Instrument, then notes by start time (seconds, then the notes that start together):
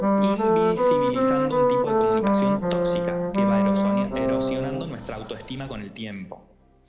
bassoon
0.00 G3
0.37 A3
0.75 B3
1.13 C4
1.49 B3
1.84 A3
2.21 G3
2.61 F3
3.33 G3
4.09 C3